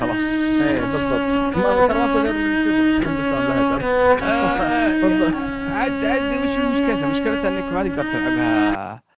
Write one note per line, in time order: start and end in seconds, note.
0.00 0.76 D#4
0.78 1.53 C#4
1.53 1.90 B3
1.90 2.26 C#4
2.26 3.02 D#4
3.04 3.80 C#4
3.80 4.18 B3
4.19 4.57 C#4
4.58 5.33 D#4
5.33 7.98 C#4
7.98 8.74 D#4